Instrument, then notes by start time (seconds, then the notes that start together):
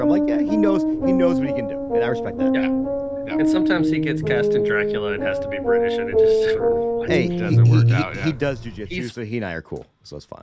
tuba
0.00 D4
0.48 D#4
1.01 C4
1.44 C#4
1.90 A#3
2.38 C4
2.83 C#4
3.30 D#4
3.75 D#3
4.23 G#3
5.18 C#4
5.64 A#3
6.12 A3
6.60 A#3
7.07 F3
7.50 A#2